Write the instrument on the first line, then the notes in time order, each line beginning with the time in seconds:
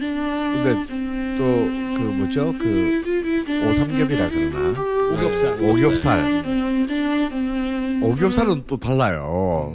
viola
0.00 D4
0.89 C4
2.60 E4
3.04 F4
3.24 E4
3.46 D4
3.89 C4
4.10 D4
4.30 E4
4.53 F#4
4.75 G4
5.16 G#4
5.58 E4
6.02 D4
6.43 C4
6.88 D4
7.30 C4
8.17 B3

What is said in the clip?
근데 또그 뭐죠 그 오삼겹이라 그러나 오겹살. 네, 오겹살. 음. 오겹살은 또 달라요.